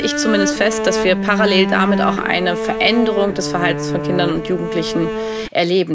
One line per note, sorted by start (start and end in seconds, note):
0.00 0.55 D4
0.55 1.08 A3
1.08 2.17 G3
2.19 3.28 A3
3.30 4.35 D3
4.35 5.44 A3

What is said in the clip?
ich zumindest fest, dass wir parallel damit auch eine Veränderung des Verhaltens von Kindern und Jugendlichen erleben.